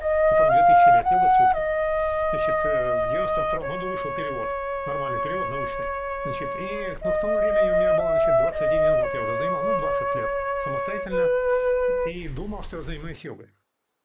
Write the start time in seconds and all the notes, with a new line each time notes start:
0.00 D#5
0.49 F5
1.03 F#5
1.53 D#5
3.61 C#5
7.01 D#5
7.98 E5
8.52 D#5
9.03 C#5
11.10 B4